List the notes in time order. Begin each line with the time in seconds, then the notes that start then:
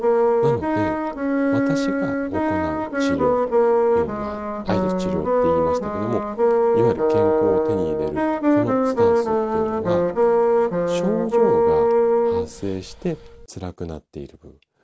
0.00 A#3
0.61 D#4
1.15 C#4
2.32 D#4
2.91 C#4
3.17 B3
3.50 A#3
4.06 G#3
4.66 F#3
5.23 B3
5.80 G#3
6.36 A#3
6.97 D#3
8.14 D#4
8.41 D4
8.66 C4
8.95 A#3
9.24 A3
9.84 F3
10.14 A#3
10.70 F3
11.30 A#3